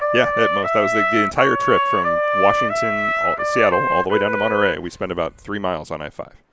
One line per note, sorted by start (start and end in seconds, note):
0.00 0.63 D5
0.63 1.31 E5
1.36 2.03 C#5
2.03 2.69 D5
2.69 3.37 E5
3.38 3.71 D5
3.71 4.05 C5
4.09 4.78 B4